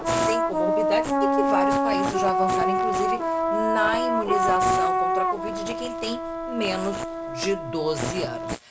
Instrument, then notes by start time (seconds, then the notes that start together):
trombone
0.00 E4
0.52 D#4
1.05 C#4
2.12 F#4
3.19 E4
4.28 F#4
5.35 E4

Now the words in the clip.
sem comorbidades e que vários países já avançaram, inclusive, na imunização contra a Covid de quem tem menos de 12 anos.